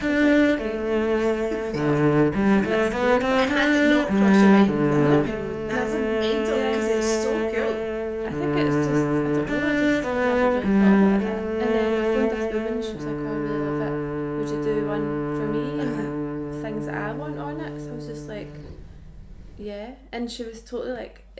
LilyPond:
\new Staff \with { instrumentName = "cello" } { \time 4/4 \tempo 4 = 103 d'4 a2 d4 | g8 a8 b8 c'8 d'4 g4 | d4 a2.~ | a2~ a16 d4.~ d16~ |
d16 d'4 b4 g4 a8.~ | a2~ a16 d4.~ d16~ | d1~ | d1 | }